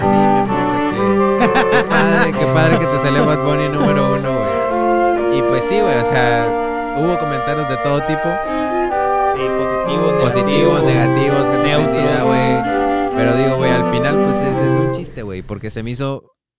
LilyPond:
<<
  \new Staff \with { instrumentName = "flute" } { \time 4/4 \tempo 4 = 128 g'4 d''2.~ | d''4 e''2. | d''4 e''4 f''4 d''4 | f''1~ |
f''4 g''4 gis''4 g''4 | dis''4 d''2 c''4 | d''4 e''4 f''2 | e''4 d''2 c''4 | }
  \new Staff \with { instrumentName = "saxophone" } { \time 4/4 d'4 a'4 b'8 c''4. | b'4 c''2. | b'4 c''2 ais'4~ | ais'2. d''4~ |
d''4 dis''2 d''4 | c''2 b'4 g'4~ | g'2 a'4 g'4~ | g'4 a'4 g'2 | }
  \new Staff \with { instrumentName = "viola" } { \time 4/4 b4 d'4 g'4 a'4 | g'1~ | g'2 f'2 | d'2. ais'4~ |
ais'2 dis'8 f'8 g'4~ | g'4 gis'4 g'8 f'8 e'4 | d'4 c'2 d'4 | c'4. b16 a16 b4 e'4 | }
  \new Staff \with { instrumentName = "double bass" } { \time 4/4 g4 fis4 g4 fis4 | g4 c4 c'2 | g4 c'8 ais8 a4 ais4~ | ais1~ |
ais4 dis'4 c'4 b4 | c'4 f4 g4 c4 | b4 ais4 a4 b4 | c'4 f4 g4 c4 | }
>>